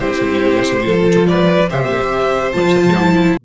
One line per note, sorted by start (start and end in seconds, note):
0.00 0.83 C4
0.00 0.82 E4
0.00 0.84 G4
0.00 1.25 C5
0.82 1.70 F3
0.82 1.66 F4
0.82 1.27 A4
1.27 1.69 B4
1.27 1.69 D5
1.69 2.54 C3
1.69 2.53 G4
1.69 3.37 C5
1.69 2.52 E5
2.52 3.37 F3
2.52 2.95 F4
2.52 3.36 A5
2.98 3.37 E4